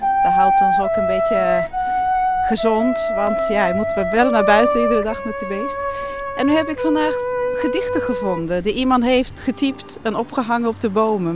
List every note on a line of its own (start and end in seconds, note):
0.00 0.82 G5
0.82 1.67 E5
1.70 2.54 F#5
2.56 4.19 E5
4.19 5.04 D5
5.07 6.76 C#5
6.76 8.45 B4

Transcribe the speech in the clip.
Dat houdt ons ook een beetje gezond. Want ja, je moet wel naar buiten iedere dag met die beest. En nu heb ik vandaag gedichten gevonden. Die iemand heeft getypt en opgehangen op de bomen.